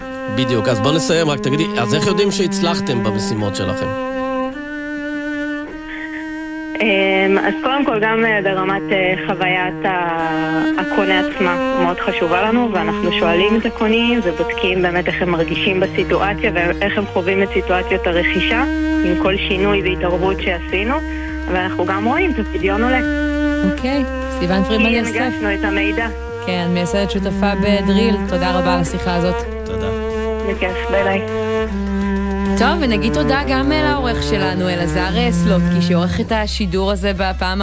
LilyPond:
\new Staff \with { instrumentName = "cello" } { \time 4/4 \tempo 4 = 53 c'4 gis4 g4 c'4 | d'4 dis'2 dis4~ | dis4 dis'8 d'8 c'8 ais8 gis4 | ais4 dis2 ais4 |
dis'4 dis4 dis'2 | d'4 c'4 dis'4 ais4 | g4 c'8 ais8 a4 ais8 a8 | g4 d8 c8 d8 dis8 f4 | }